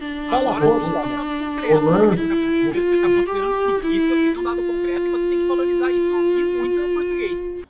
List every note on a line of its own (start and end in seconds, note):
0.00 2.17 D4
2.17 2.71 E4
2.73 3.26 F4
3.26 3.81 G4
3.82 4.35 E4
4.35 7.62 F4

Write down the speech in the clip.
Fala a Agora fonte, sim é um dado concreto. Porque Você está tá considerando tudo. Isso, isso é um dado concreto e você tem que valorizar isso e muito no português.